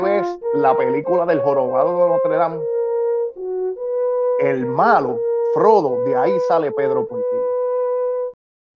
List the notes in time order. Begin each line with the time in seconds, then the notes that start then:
0.00 F4
0.41 A#4
1.04 C5
1.27 C#5
1.65 C5
2.50 A#4
3.35 F#4
3.76 B4
4.59 A#4
4.77 G#4
5.00 A#4
5.83 B4
6.67 A4
7.08 B4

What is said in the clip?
ves la película del jorobado de Notre Dame, el malo, Frodo, de ahí sale Pedro Portillo.